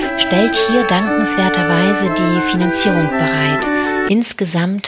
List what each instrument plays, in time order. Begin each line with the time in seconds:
0.00 tuba C#4, cello E4, trumpet E5, clarinet G5
0.52 tuba A3, cello A4, trumpet C#5
1.04 tuba D4, trumpet D5, clarinet F#5
2.05 tuba D#4, trumpet C5, clarinet E5
2.33 clarinet F#5
2.56 tuba E4, cello G4, trumpet B4, clarinet G5
2.85 tuba D4
3.08 tuba C4, trumpet E5, clarinet A5
3.61 tuba D4, cello F#4, trumpet D5
3.86 trumpet A4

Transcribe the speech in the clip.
stellt hier dankenswerterweise die Finanzierung bereit, insgesamt